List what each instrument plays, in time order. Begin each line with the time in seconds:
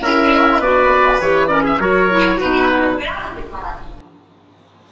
0.00 bassoon C#4, clarinet E4, trumpet A#4, oboe E5
0.59 bassoon B3, clarinet F#4, trumpet B4, oboe D5
1.20 bassoon E3, clarinet G4, oboe C#5
1.47 clarinet C#4, trumpet A#4, oboe D5
1.63 trumpet G#4, oboe E5
1.79 bassoon F#3, clarinet F#4, trumpet A#4, oboe C#5
2.10 clarinet E4
2.37 bassoon B2, clarinet D#4, trumpet F#4, oboe B4